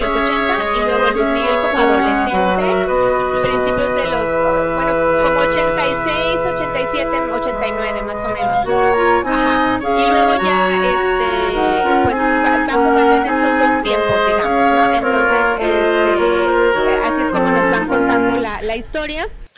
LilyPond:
<<
  \new Staff \with { instrumentName = "flute" } { \time 4/4 \tempo 4 = 104 e''4 dis''4 e''4 fis''4~ | fis''8 e''8 dis''2 e''4~ | e''1~ | e''2 dis''8 f''8 fis''8 ais''8 |
gis''4 f''4 ais''2 | fis''4 gis''4 fis''4 gis''4 | dis''4 f''4 cis''4 dis''4 | cis''8 c''8 cis''4 c''4 ais'4 | }
  \new Staff \with { instrumentName = "oboe" } { \time 4/4 cis''4. c''8 cis''2 | b'8 ais'8 b'2.~ | b'1~ | b'2. cis''4 |
dis''4 cis''2. | ais'4 gis'4 ais'4 gis'4 | c''4 cis''4 f'4 c''4 | ais'2 a'4 f'4 | }
  \new Staff \with { instrumentName = "clarinet" } { \time 4/4 gis'2. cis'4 | fis'2. gis'4~ | gis'1~ | gis'2. fis'8 f'8 |
dis'4 gis'4 fis'2~ | fis'8 f'8 dis'4 cis'4 dis'4 | gis'2 ais'4 f'4~ | f'4 fis'8 dis'8 c'8 cis'16 dis'16 cis'4 | }
  \new Staff \with { instrumentName = "bassoon" } { \time 4/4 cis'4 gis4 cis'8 b8 ais8 gis8 | fis4 b4 b,4 e4~ | e1 | e'4 gis2 ais4 |
c'4 cis'4 fis4 fis'8 f'8 | dis'8 cis'8 c'4 ais4 c'4 | gis4 cis'4 c'8 ais8 a4 | ais4 dis4 f4 ais,4 | }
>>